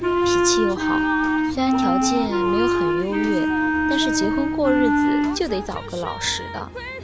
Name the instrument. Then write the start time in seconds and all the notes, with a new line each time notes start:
clarinet
0.00 F4
0.76 D#4
1.53 C4
2.29 F4
3.09 D#4
4.60 D4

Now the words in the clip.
脾气又好。虽然条件没有很优越，但是结婚过日子就得找个老实的。